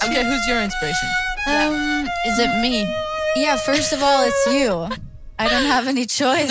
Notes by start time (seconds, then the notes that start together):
0.00 F5
0.70 F#5
1.36 G#5
1.70 F#5
2.05 F5
2.70 D#5
4.03 C#5